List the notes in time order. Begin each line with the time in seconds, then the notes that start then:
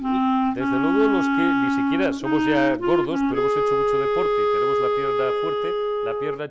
0.00 C4
0.56 C#4
2.21 D#4
2.79 F4
3.08 C#4
3.33 G#4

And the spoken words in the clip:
Eurico. Desde luego, los que ni siquiera somos ya gordos, pero hemos hecho mucho deporte y tenemos la pierna fuerte, la pierna